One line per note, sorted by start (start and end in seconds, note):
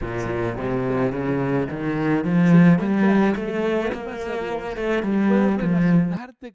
0.01 0.57 A#2
0.57 1.12 C3
1.12 1.68 C#3
1.70 2.24 D#3
2.24 2.78 F3
2.78 3.34 G3
3.35 3.92 A3
3.92 4.76 A#3
4.76 5.02 A3
5.02 5.58 G3
5.61 6.17 F3